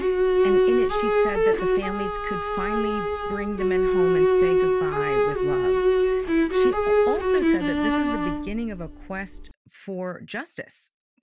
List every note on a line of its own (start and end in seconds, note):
0.00 0.90 F#4
0.90 1.34 G#4
1.34 1.57 A4
1.58 1.81 F#4
1.82 3.58 G#4
3.58 4.91 F#4
4.91 5.35 G#4
5.35 6.24 F#4
6.27 6.50 E4
6.50 6.72 F#4
6.72 7.17 G#4
7.20 7.41 F#4
7.41 7.59 E4
7.59 8.49 D4